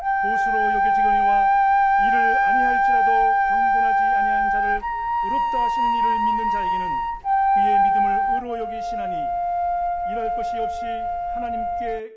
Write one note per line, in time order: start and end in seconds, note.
0.00 4.80 G5
4.81 7.21 A#5
7.23 8.39 G5
8.39 11.99 F5